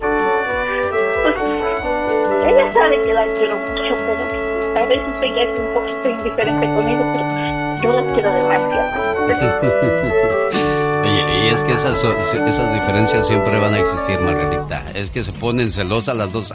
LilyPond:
<<
  \new Staff \with { instrumentName = "trumpet" } { \time 4/4 \tempo 4 = 131 d''2 e''4 fis''4~ | fis''4 e''2.~ | e''1~ | e''2 fis''2~ |
fis''2. g''4 | fis''4 e''2 d''4~ | d''2 e''4 fis''4~ | fis''4 e''4. d''4. | }
  \new Staff \with { instrumentName = "horn" } { \time 4/4 a'4 b'4 cis''8 b'8 a'4 | b'2 a'2~ | a'1~ | a'1~ |
a'4 fis'4 b'4. a'8~ | a'8 d''4. cis''4 a'4~ | a'1 | b'2 a'2 | }
  \new Staff \with { instrumentName = "trombone" } { \time 4/4 fis'4. g'4. fis'8 e'8 | d'2 cis'2~ | cis'1~ | cis'2 d'2~ |
d'4 fis'8 cis'8 d'4. e'8 | fis'8 a'8 b'4 a'8 g'8 fis'4~ | fis'2 e'4 d'4~ | d'2 cis'4 fis'4 | }
  \new Staff \with { instrumentName = "tuba" } { \time 4/4 d'8 cis'8 b4 a4 d'8 cis'8 | b8 a8 g4 a2~ | a1~ | a2 d2~ |
d4 ais4 b4. cis'8 | d'8 fis8 g8 e8 a4 d4~ | d2 cis'4 d'8 cis'8 | b8 a8 g4 a4 d4 | }
>>